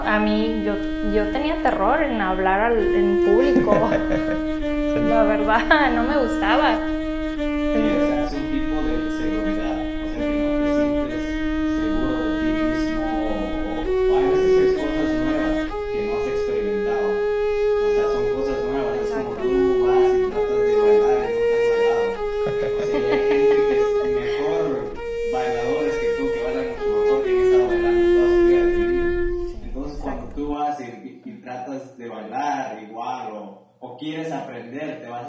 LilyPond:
\new Staff \with { instrumentName = "viola" } { \time 4/4 \tempo 4 = 65 dis'2. f'4 | dis'4 d'4 dis'2 | d'4 dis'2 d'4 | dis'2. fis'4 |
dis'4 gis'2.~ | gis'4 fis'4 gis'4 ais'4 | gis'2. ais'4~ | ais'4 gis'8 fis'8 f'2 | }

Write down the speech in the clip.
A mí yo, yo tenía terror en hablar al- en público. Sí. La verdad, no me gustaba. Sí, o sea, es un tipo de inseguridad, o sea, que no te sientes seguro de ti mismo o, o hay veces es cosas nuevas que no has experimentado. O sea, son cosas nuevas. Es como tú vas y tratas de bailar y nunca has bailado. O sea, hay gente que es mejor bailadores que tú, que bailan mucho mejor, que han estado bailando toda su vida desde niños. Entonces, cuando tú vas y, tratas de bailar igual o, o, quieres aprender, te vas